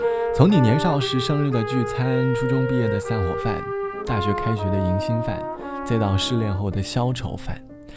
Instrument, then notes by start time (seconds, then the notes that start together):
trombone
0.00 A#3
0.49 D4
0.99 G4
1.51 G#4
2.01 A#4
3.04 G4
4.06 F4
4.57 D#4
5.61 C#4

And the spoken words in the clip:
从你年少时生日的聚餐，初中毕业的散伙饭，大学开学的迎新饭，再到失恋后的消愁饭。